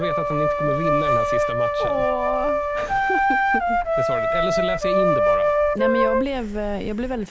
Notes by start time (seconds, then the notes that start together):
0.00 D5
2.88 G5
3.60 F5
3.84 E5
4.80 D5
5.78 C5